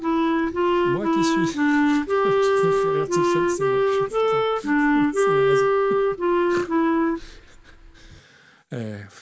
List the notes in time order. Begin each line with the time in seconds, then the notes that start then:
0.00 E4
0.52 F4
1.00 E4
1.54 D4
2.06 G4
3.07 F4
3.57 G4
4.10 A4
4.63 D4
5.13 G4
6.17 F4
6.66 E4